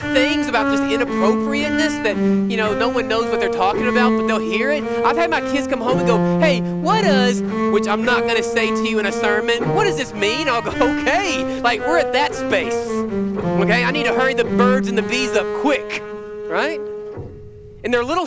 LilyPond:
\new Staff \with { instrumentName = "double bass" } { \time 4/4 \tempo 4 = 112 d'4 cis'4 a4 d'4 | g4 c'4 ais4 a4~ | a4 ais4 c'4 f4~ | f4 g4 a4 ais4 |
a4 ais4 dis4 dis'4 | d'4 c'4 b4 c'8 ais8 | a8 g8 f4 ais4 g4 | gis1 | }